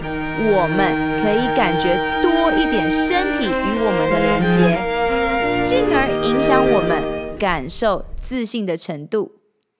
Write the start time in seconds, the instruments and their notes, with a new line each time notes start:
0.00 cello D#3, viola D#4, violin A#4 G5
2.12 cello D#4
3.12 cello D4
3.43 cello C4, violin C5
3.76 cello A#3
4.08 cello G#3, violin F5
4.38 cello F3, violin G#4 G5
4.60 violin G#5
4.73 cello A#3, violin A#4 F5
5.06 viola C4
5.40 cello A#2, viola D4
5.73 violin G#4
5.89 violin D#5
6.04 cello D#3, viola A#3, violin G4